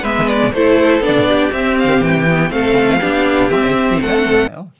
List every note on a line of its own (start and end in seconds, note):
0.00 0.52 G#3
0.00 0.52 B3
0.00 0.50 B4
0.00 0.28 E5
0.28 0.52 D5
0.53 0.99 A3
0.53 1.02 E4
0.53 1.28 A4
0.53 1.02 C5
0.99 1.49 B3
0.99 1.51 D4
0.99 1.52 D5
1.28 2.52 G4
1.51 2.25 C4
1.51 2.01 C4
1.51 1.77 E5
1.78 2.03 F5
2.01 2.50 E3
2.01 2.51 G5
2.29 2.49 B3
2.49 3.00 A3
2.49 2.99 C4
2.49 3.00 A4
2.49 3.50 F5
3.00 3.50 B3
3.00 3.50 D4
3.00 3.99 G4
3.50 4.48 C4
3.50 4.00 C4
3.50 4.00 E5
4.01 4.48 A3
4.01 4.48 A4
4.01 4.48 F#5